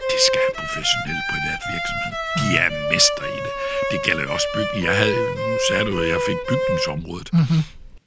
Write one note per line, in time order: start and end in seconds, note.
0.00 0.54 C5
0.54 0.81 E5
0.82 1.06 F5
1.06 1.60 G5
1.60 2.11 F5
2.11 2.64 E5
2.69 3.20 D5
3.20 4.26 C#5
4.26 4.80 D5
4.82 5.35 B4
5.35 5.89 C5
5.91 6.44 B4
6.44 6.97 C5